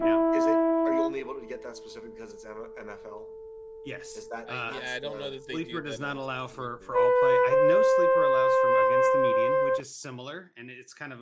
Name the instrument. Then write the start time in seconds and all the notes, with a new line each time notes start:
horn
0.00 E4
1.15 A4
6.92 B4
7.49 C5